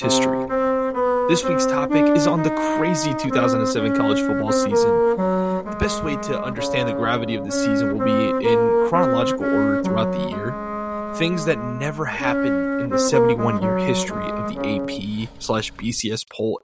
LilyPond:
\new Staff \with { instrumentName = "bassoon" } { \time 4/4 \tempo 4 = 128 c4 c'4 b4 c'4 | d'4 dis'2 c'4 | cis'4. c'8 ais4 fis4 | gis2 cis2 |
cis'4 c'4 ais4 c'4 | cis'4 fis4 gis2~ | gis2 cis'4. c'8 | ais8 gis8 fis4 gis4 cis4 | }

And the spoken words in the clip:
history. This week's topic is on the crazy 2007 college football season. The best way to understand the gravity of the season will be in chronological order throughout the year. Things that never happened in the 71 year history of the AP slash BCS poll